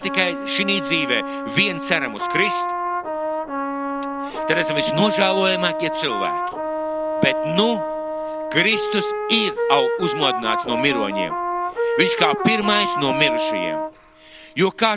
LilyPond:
\new Staff \with { instrumentName = "trombone" } { \time 4/4 \tempo 4 = 138 cis'1~ | cis'4 f'2 dis'4 | cis'2 dis'2~ | dis'2 f'4 dis'4~ |
dis'1 | gis'2 ais'4 gis'8 fis'8 | f'8 dis'8 cis'8 dis'8 f'4 ais'4 | gis'8 fis'8 f'4 dis'2 | }